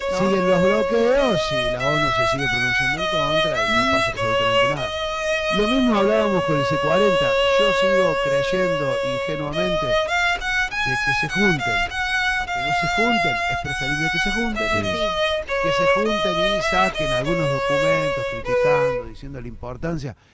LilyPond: \new Staff \with { instrumentName = "violin" } { \time 4/4 \tempo 4 = 101 cis''2 dis''4 e''4 | fis''4 dis''4 e''4 cis''4 | dis''2 cis''2~ | cis''1 |
dis''4 f''8 fis''8 gis''4 fis''8 f''8 | fis''4 f''2 fis''4~ | fis''8 e''8 dis''4 cis''4 dis''4 | e''8 dis''8 cis''2 b'4 | }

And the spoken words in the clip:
¿no? Siguen los bloqueos y la ONU se sigue pronunciando en contra y no pasa absolutamente nada. Lo mismo hablábamos con el C40. Yo sigo creyendo ingenuamente de que se junten. A que no se junten, es preferible que se junten. Y Sí. Que se junten y saquen algunos documentos criticando, diciendo la importancia.